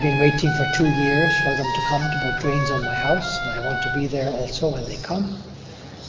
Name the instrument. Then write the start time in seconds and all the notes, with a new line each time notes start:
oboe
0.00 G#5
0.45 F#5
0.83 G#5
1.63 A#5
2.00 F#5
2.42 C#5
2.81 F#5
3.21 F5
3.61 F#5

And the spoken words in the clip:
been waiting for two years for them to come to put drains on my house, and I want to be there also when they come.